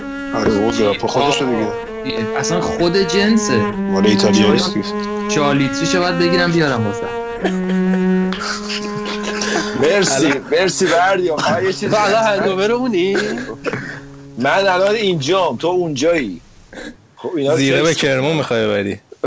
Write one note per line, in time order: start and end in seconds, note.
0.00 0.92 C#4
0.95 1.87 A#3
1.87 2.79 A3
2.81 3.27 A#3
3.27 3.73 G#3
3.73 4.63 G3
4.63 5.56 G#3
5.56 6.02 C#4
6.03 6.47 C4
6.47 7.40 A#3
7.41 8.34 F#3
8.35 10.19 G#3
10.19 15.96 C#3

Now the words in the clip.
آره گراپا خودشه دیگه. اصلا خود جنسه. مال ایتالیا. چهار لیتریشو باید بگیرم بیارم واسه. مرسی مرسی تو الان هنگاور اونی من الان اینجام تو اونجایی. خب اینا زیره به کرمون می‌خوای بری